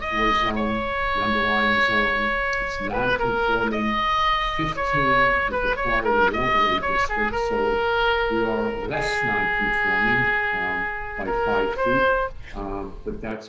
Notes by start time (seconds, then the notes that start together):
0.00 D#5
0.55 C#5
2.92 B4
3.18 A#4
3.71 D#5
4.75 C#5
5.51 B4
5.76 C#5
6.04 A#4
6.33 D#5
6.81 C#5
7.08 G#4
7.31 A#4
8.91 G#4
11.26 A#4
11.76 C5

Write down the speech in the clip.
A4 zone, the underlying zone. It's non-conforming. 15 is required in the overlay district. So we are less non-conforming um, by five feet, um, but that's